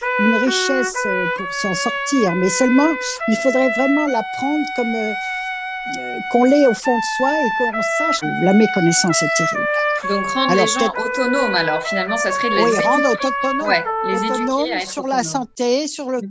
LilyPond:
\new Staff \with { instrumentName = "trumpet" } { \time 4/4 \tempo 4 = 132 b'4 fis'4 b'4 cis''4~ | cis''4 b'2 e''4~ | e''4 fis''2.~ | fis''2. a''4~ |
a''4 e''4 fis''2 | e''4 d''4 cis''2 | b'2 e''8 d''8 cis''4 | d''4 cis''4 b'8 a'4. | }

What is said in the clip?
une richesse euh, pour s'en sortir, mais seulement, il faudrait vraiment l'apprendre comme euh, qu'on l'ait au fond de soi et qu'on sache. La méconnaissance est terrible. Donc rendre les gens autonomes, alors finalement, ça serait de les oui, rendre autonomes, les autonomes sur la santé, sur le mhm.